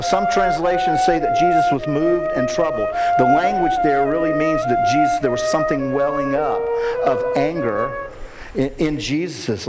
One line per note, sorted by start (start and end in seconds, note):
0.00 0.58 F5
0.60 1.18 F#5
1.18 1.76 F5
1.78 2.92 D#5
2.92 3.48 F5
3.48 3.76 F#5
3.76 4.05 F5
4.05 4.62 D#5
4.62 5.20 F5
5.20 5.78 D#5
5.78 6.36 C#5
6.36 6.93 A#4
6.93 7.51 B4
7.54 8.12 C#5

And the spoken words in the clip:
some translations say that Jesus was moved and troubled. The language there really means that Jesus, there was something welling up of anger in, in Jesus'